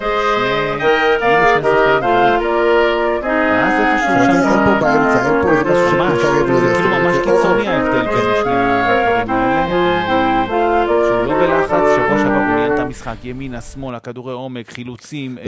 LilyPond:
<<
  \new Staff \with { instrumentName = "flute" } { \time 4/4 \tempo 4 = 149 dis''2 g''4 f''4 | dis''4 f''4 d''2 | dis''4 fis''4 f''4 dis''4 | f''8 dis''8 cis''4 c''4 cis''4 |
c''2 cis''4 dis''4~ | dis''4 f''2 g''4 | gis''4 g''4 f''4 d''4 | c''4 d''4 ais'4 a'4 | }
  \new Staff \with { instrumentName = "oboe" } { \time 4/4 c''2 dis''4 d''4 | ais'4 c''4 ais'2 | gis'2. ais'4 | f'4. g'8 a'4 ais'4 |
a'2 ais'4 gis'8 ais'8 | c''4 cis''2 c''4~ | c''2. ais'4 | a'8 g'8 a'4. g'4 fis'8 | }
  \new Staff \with { instrumentName = "clarinet" } { \time 4/4 gis'2 ais'4. gis'8 | g'4 f'2. | dis'2 cis'2 | c'4 cis'8 dis'8 f'2~ |
f'2. dis'4 | gis'2 ais'4 e'4 | f'4 e'4 f'2 | fis'8 g'8 fis'4 d'2 | }
  \new Staff \with { instrumentName = "bassoon" } { \time 4/4 gis2 dis4 ais4 | dis4 a4 ais2 | c'2 cis'4 g4 | a4 ais4 f4 ais4 |
f2 ais4 c'4 | gis4 cis'4 c'8 ais8 c'4 | f4 c'4 a4 ais4 | dis'4 d4 g4 d4 | }
>>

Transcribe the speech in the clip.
זה שני, כאילו שני שחקנים אחרים. ואז איפשהו זאת שם... אומרת, אין פה באמצע, אין פה איזה משהו ממש, שמתקרב לזה. זה זאת כאילו ממש. קיצוני ההבדל כן. בין שני הדברים האלה. כשהוא לא בלחץ, שבוע שעבר הוא ניהל את המשחק, ימינה, שמאלה, כדורי עומק, חילוצים, אה,